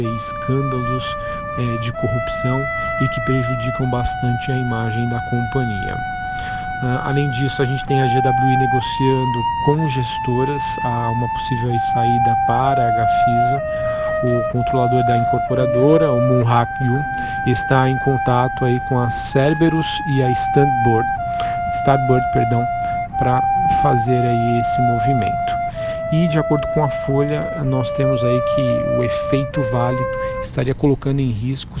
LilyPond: \new Staff \with { instrumentName = "flute" } { \time 4/4 \tempo 4 = 63 d''2 e''2 | fis''1~ | fis''16 g''4 ais''4 a''4.~ a''16~ | a''16 g''4 f''4 dis''4 f''8.~ |
f''16 d''4 g''2~ g''8.~ | g''16 gis''4 g''4 f''4.~ f''16~ | f''16 g''4 f''4.~ f''16 e''4~ | e''4 d''2 c''4 | }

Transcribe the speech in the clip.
aí, escândalos é, de corrupção e que prejudicam bastante a imagem da companhia. Uh, além disso, a gente tem a GWI negociando com gestoras a uma possível saída para a Gafisa o controlador da incorporadora, o Moonhak Yu, está em contato aí com a Cerberus e a Standboard, Starboard, perdão, para fazer aí esse movimento. E de acordo com a Folha, nós temos aí que o efeito Vale estaria colocando em risco